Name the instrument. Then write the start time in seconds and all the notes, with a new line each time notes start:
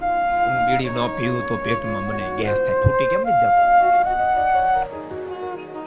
flute
0.00 F5
0.83 C#5
2.45 C5
3.24 F5
4.03 F#5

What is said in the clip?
હું બીડી ન પીવું તો પેટમાં મને ગેસ થાય. ફૂટી કેમ નહીં જતું?